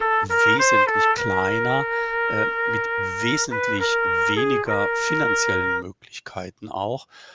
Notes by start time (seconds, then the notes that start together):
0.00 A4
0.29 A#4
0.58 C5
0.86 A4
1.17 A#4
3.50 B4
3.80 A#4
4.35 G#4
4.68 A#4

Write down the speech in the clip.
wesentlich kleiner, äh, mit wesentlich weniger finanziellen Möglichkeiten auch